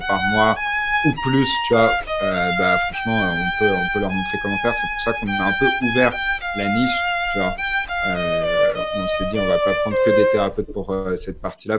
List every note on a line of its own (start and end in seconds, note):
0.00 0.56 F#5
0.56 1.14 G#5
1.16 1.72 A#5
1.72 2.01 F5
2.07 2.33 D#5
2.33 2.92 F5
2.92 4.08 G5
4.08 5.25 G#5
5.26 5.81 G5
5.81 6.10 G#5
6.11 6.40 G5
6.41 7.57 F5
7.57 7.86 G5
7.88 8.15 F5
8.15 8.43 D#5
8.43 8.72 D5
8.74 9.33 D#5
9.34 9.91 D5
9.91 10.49 C5